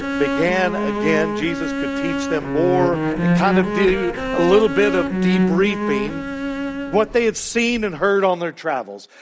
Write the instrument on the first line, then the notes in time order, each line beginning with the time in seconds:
cello
0.00 C#4
0.46 G#3
1.44 C#4
2.43 C#3
2.92 D#3
3.17 F3
3.41 F#3
3.64 G#3
3.89 A#3
4.16 C4
4.64 C#4
5.10 F#3
5.64 G#3
6.08 C#4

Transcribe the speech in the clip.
began again. Jesus could teach them more and kind of do a little bit of debriefing what they had seen and heard on their travels.